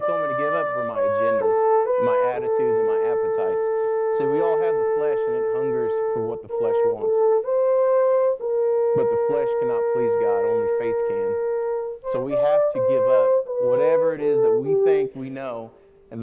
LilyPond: \new Staff \with { instrumentName = "horn" } { \time 4/4 \tempo 4 = 127 d''2 cis''4 a'4 | b'4 a'2.~ | a'1~ | a'4.~ a'16 ais'4 a'4 c''16~ |
c''4.~ c''16 ais'2~ ais'16~ | ais'1~ | ais'4. c''8 d''4 c''4~ | c''8 b'4. a'4 g'4 | }